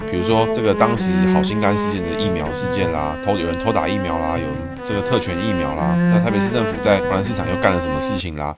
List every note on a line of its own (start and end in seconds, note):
0.00 0.71 A3
0.71 0.95 G#3
0.99 1.47 F#3
1.47 1.96 G#3
1.96 2.45 A3
2.48 2.96 B3
2.96 4.78 C4
4.78 5.26 B3
5.26 5.75 C4
5.79 6.27 F3
6.27 6.50 G3
6.50 6.74 A3
6.75 7.24 B3
7.28 8.20 C4